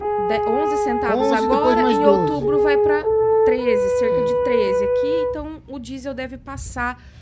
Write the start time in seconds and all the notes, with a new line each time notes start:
0.00 G#4
1.18 A4
2.41 G#4
3.02 A4
3.58 B4